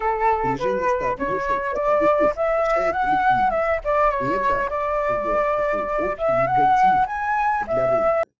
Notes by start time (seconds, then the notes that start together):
0.00 A4
0.58 B4
1.18 C#5
1.74 D5
2.35 E5
2.92 F#5
3.50 E5
3.84 D5
4.10 C#5
4.69 D5
6.18 E5
6.46 F#5
7.06 G#5
7.67 E5